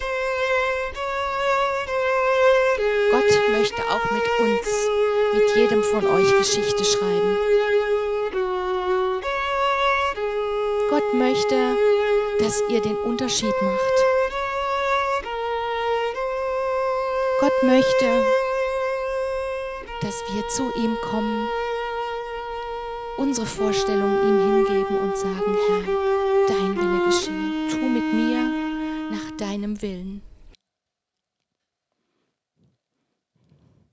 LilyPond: \new Staff \with { instrumentName = "violin" } { \time 4/4 \tempo 4 = 65 c''4 cis''4 c''4 gis'4 | ais'4 gis'4. g'8 gis'4~ | gis'4 fis'4 cis''4 gis'4~ | gis'2~ gis'8 c''4 cis''8~ |
cis''8 ais'4 c''2~ c''8~ | c''4. ais'2~ ais'8~ | ais'4. g'2 gis'8 | g'4 f'8 dis'2~ dis'8 | }